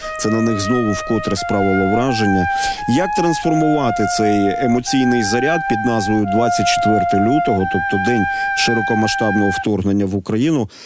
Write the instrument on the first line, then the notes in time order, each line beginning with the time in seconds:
flute
0.00 D#5
1.36 F5
2.06 G5
2.75 G#5
3.43 F5
4.84 G5
6.22 F5
7.58 G5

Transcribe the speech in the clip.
Це на них знову вкотре справило враження. Як трансформувати цей емоційний заряд під назвою 24 лютого, тобто день широкомасштабного вторгнення в Україну,